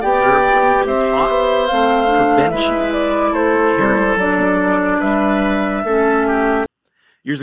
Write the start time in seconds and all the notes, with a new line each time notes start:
0.00 B3 G4 D5 G5
0.85 C4 C5 E5
1.28 B3
1.67 A3 C4 F5
2.06 D4
2.50 G#3 E4 B4 E5
2.92 D5
3.31 A3 A4 C5
3.78 G3
4.16 F#3 D4 D5
4.99 G3 B4 E5
5.83 A3 C#4 A4
6.26 G4